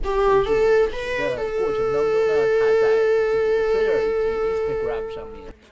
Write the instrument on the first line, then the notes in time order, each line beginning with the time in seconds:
viola
0.04 G4
0.45 A4
0.92 B4
1.37 A4